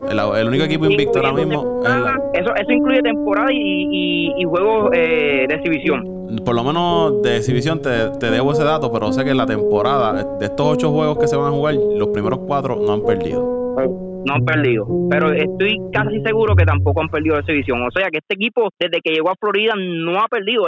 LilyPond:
\new Staff \with { instrumentName = "tuba" } { \time 4/4 \tempo 4 = 113 cis'4 fis8 gis8 ais8 fis8 b4 | cis'4 d'2. | cis'4 b4 cis'4 fis4~ | fis4 gis4 cis4 cis'8 c'8 |
ais4 c'4 gis4 cis'4 | b4 ais4 gis4 fis4 | gis8 ais8 b4 fis4 b,4 | f4 fis4 cis4 fis,4 | }